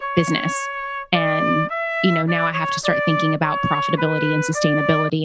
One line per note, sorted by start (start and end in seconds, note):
0.00 1.09 C#5
1.13 1.69 D5
1.69 2.26 E5
2.27 2.52 D5
2.52 2.80 C#5
2.83 3.40 D5
3.42 3.97 C#5
3.97 4.53 B4
4.53 5.10 D5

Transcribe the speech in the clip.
business. And, you know, now I have to start thinking about profitability and sustainability